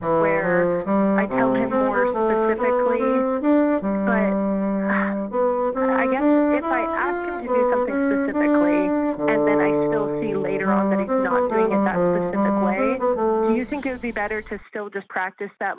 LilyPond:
\new Staff \with { instrumentName = "bassoon" } { \time 4/4 \tempo 4 = 141 e4 f4 g4 c4 | c'8 b8 a4 b4 c'4 | d'4 g2.~ | g8 b4 c'4 d'4 e'8~ |
e'8 f'4 b4 cis'4 d'8~ | d'4. d2~ d8~ | d4 g4 c'8 b8 a8 g8 | f4 g4 c'8 b8 a4 | }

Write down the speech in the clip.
where I tell him more specifically, but I guess if I ask him to do something specifically and then I still see later on that he's not doing it that specific way, do you think it would be better to still just practice that?